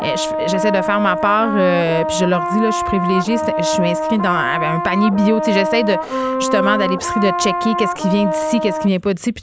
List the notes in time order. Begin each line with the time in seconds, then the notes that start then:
0.00 D#4
1.39 C#4
1.87 D#4
2.31 F4
3.25 D#4
4.18 F4
5.13 D#4
6.07 C4
7.01 F4
7.98 D#4